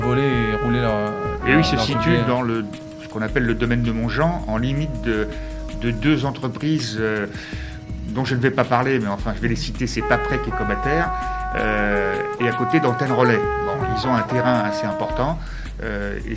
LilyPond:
\new Staff \with { instrumentName = "trombone" } { \time 4/4 \tempo 4 = 126 gis'2. fis'4 | e'4 dis'2.~ | dis'1~ | dis'1~ |
dis'1~ | dis'4 gis'4 fis'2~ | fis'4 gis'4 fis'4. gis'16 a'16 | gis'4 fis'8 e'8 dis'2 | }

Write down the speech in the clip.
voler et rouler leur. Et oui, c'est situé dans le ce qu'on appelle le domaine de Montjean, en limite de, de deux entreprises. Euh, dont je ne vais pas parler, mais enfin je vais les citer, c'est Paprec et Cobater, euh, et à côté d'Antenne Relais. Bon, ils ont un terrain assez important, euh, et